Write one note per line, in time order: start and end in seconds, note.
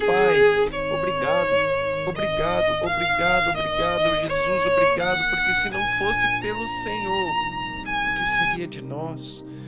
0.00 0.68 G#4
0.71 2.14 C#5
2.15 2.85 D#5
2.85 3.54 F5
3.54 4.26 D#5
4.29 4.99 C#5
4.99 5.70 F#5
5.71 6.41 G#5
6.41 7.84 A#5
7.85 8.57 G#5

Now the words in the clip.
Pai, obrigado. Obrigado, obrigado, obrigado, Jesus, obrigado, porque se não fosse pelo Senhor, o que seria de nós?